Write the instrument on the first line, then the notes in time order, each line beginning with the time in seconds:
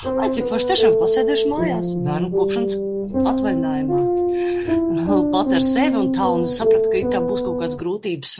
tuba
0.04 C4
0.39 B3
0.77 A3
1.58 F3
2.31 G3
3.13 C4
3.88 F4
4.67 E4
5.06 D4
5.44 C4
6.22 B3
6.62 A3
7.01 B3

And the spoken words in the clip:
ai, cik vairs tiešām pasēdēšu mājās bērnu kopšanas atvaļinājumā. Uh, pat ar sevi un tā, un es sapratu, ka it kā būs kaut kādas grūtības